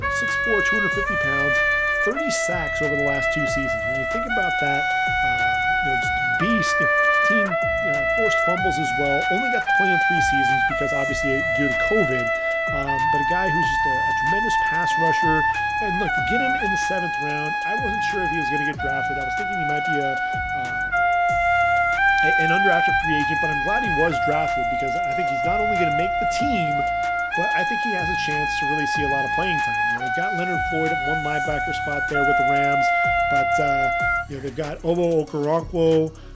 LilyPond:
\new Staff \with { instrumentName = "trumpet" } { \time 4/4 \tempo 4 = 56 cis''4 d''4 e''2 | fis''2 d''4 e''4 | fis''4 g''4 e''2 | a''2~ a''8 gis''8 fis''8 gis''8~ |
gis''4. fis''2 f''8~ | f''8 g''4 gis''4 f''4.~ | f''4. gis''2~ gis''8 | fis''2 f''2 | }